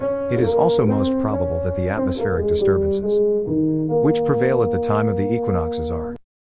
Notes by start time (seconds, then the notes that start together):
0.00 C#4
0.42 A#3
0.88 C4
1.30 C#4
1.95 C4
2.18 A#3
2.37 G#3
2.60 G3
3.02 G#3
3.46 D#3
3.88 A#3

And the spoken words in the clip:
It is also most probable that the atmospheric disturbances which prevail at the time of the equinoxes are